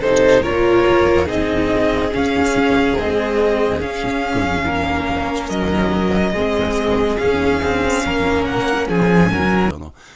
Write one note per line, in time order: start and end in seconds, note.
0.00 0.43 C3
0.00 0.44 D#4
0.00 0.42 A4
0.00 0.43 C5
0.42 0.85 A#2
0.42 1.26 F4
0.42 1.25 A#4
0.42 1.27 C#5
0.86 1.28 A#3
1.25 2.12 C4
1.25 2.10 D#4
1.25 4.63 G#4
1.25 2.13 D#5
2.12 2.96 C#4
2.12 2.98 C#4
2.12 2.97 F5
2.96 3.80 G#3
2.96 3.80 C4
2.96 3.80 D#5
3.80 4.64 C#4
3.80 6.35 C#4
3.80 5.49 F5
4.64 5.49 A#3
4.64 6.33 A#4
5.49 6.32 F#3
5.49 7.17 D#5
6.32 7.17 G#3
6.32 7.19 C4
6.32 8.02 G#4
7.17 7.61 C#4
7.17 9.71 C#4
7.17 8.44 F5
7.62 8.05 C4
8.05 8.88 A#3
8.05 8.88 A#4
8.45 8.87 F#5
8.88 9.30 F3
8.88 9.31 G#4
8.88 9.71 G#5
9.31 9.71 F#3
9.31 9.71 A#4